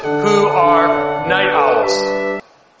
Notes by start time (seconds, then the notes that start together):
0.00 D3 D4 A4 F#5
0.61 D4
0.93 C#4
1.24 B3 B4
1.53 A3
1.82 G3 E5